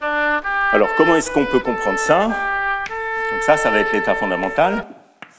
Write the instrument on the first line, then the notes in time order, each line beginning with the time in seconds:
oboe
0.01 D4
0.42 G4
0.82 A4
1.25 B4
1.64 A4
2.28 G4
2.88 A4
4.61 A#4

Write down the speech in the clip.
Alors comment est-ce qu'on peut comprendre ça? Donc ça, ça va être l'état fondamental,